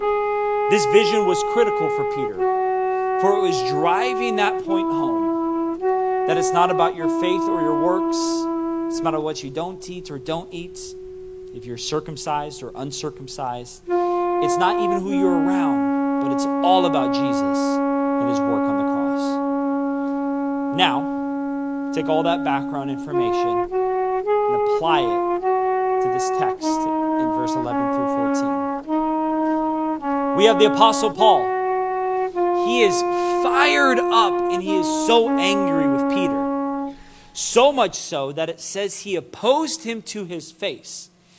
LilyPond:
\new Staff \with { instrumentName = "saxophone" } { \time 4/4 \tempo 4 = 52 gis'2 fis'2 | e'4 fis'4 e'2 | fis'1 | f'4 cis'2.~ |
cis'1 | f'8 fis'8 gis'8 f'8 fis'4 dis'4 | cis'4 dis'4 cis'4 fis'4 | f'2 dis'8 cis'4. | }